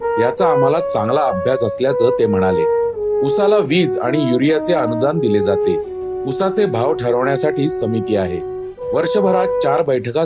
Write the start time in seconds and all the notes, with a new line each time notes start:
0.00 A#4
0.37 B4
0.72 C#5
1.85 B4
2.20 A#4
2.93 G#4
3.68 F#4
4.02 E4
4.39 D#4
5.10 G#4
5.83 F#4
8.77 B4